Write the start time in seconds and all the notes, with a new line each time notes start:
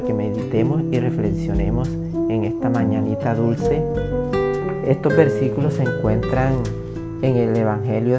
0.00 B3
0.54 E3
2.13 E4
2.60 C4
3.09 C#4
3.60 A#3
4.10 B3
4.60 F#3
5.08 G#3
5.60 C#3
6.07 F#3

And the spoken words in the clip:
que meditemos y reflexionemos en esta mañanita dulce. Estos versículos se encuentran en el Evangelio